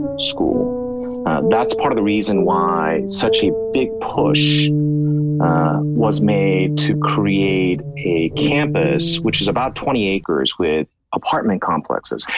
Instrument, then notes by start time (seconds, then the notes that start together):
tuba
0.00 C#4
0.51 B3
1.40 A3
2.31 G3
3.22 A3
4.16 D3
7.38 C#3
8.35 D3
8.78 E3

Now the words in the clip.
school. Uh, that's part of the reason why such a big push uh, was made to create a campus, which is about 20 acres with apartment complexes.